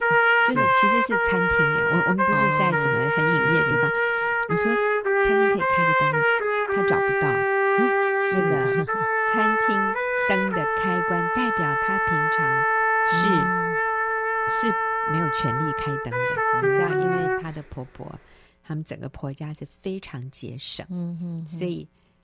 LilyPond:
\new Staff \with { instrumentName = "trumpet" } { \time 4/4 \tempo 4 = 110 ais'4 c''4 ais'2 | c''4 ais'2.~ | ais'16 gis'4 g'4 c''4 ais'8 gis'16~ | gis'16 g'2.~ g'8.~ |
g'16 a'2 b'4 a'8.~ | a'1~ | a'1~ | a'4. b'8 a'8 g'8 fis'4 | }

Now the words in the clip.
哦，就是其实是餐厅哎，我我们不是在什么很隐秘的地方。我说餐厅可以开个灯吗？她找不到。嗯。那个餐厅灯的开关，代表他平常是、嗯、是没有权利开灯的。哦、你知道，因为她的婆婆，他们整个婆家是非常节省，嗯哼哼，所以